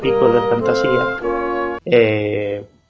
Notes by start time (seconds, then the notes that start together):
0.00 G3 A#3 A#4 D#5
0.58 A3 C4 C5
0.64 F5
1.17 A#3 C#4 F4 C#5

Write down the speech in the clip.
pico de fantasía eh,